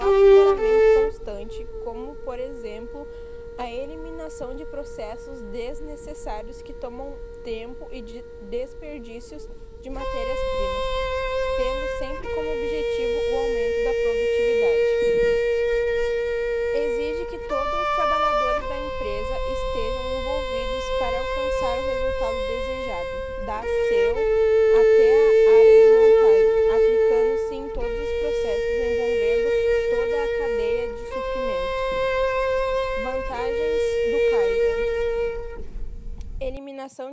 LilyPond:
\new Staff \with { instrumentName = "viola" } { \time 4/4 \tempo 4 = 54 g'8 a'8 ais'2.~ | ais'1~ | ais'4 c''2 ais'4~ | ais'2.~ ais'8. d''16~ |
d''8. c''2.~ c''16~ | c''4~ c''16 ais'8 a'2~ a'16~ | a'4 ais'2. | c''2 ais'2 | }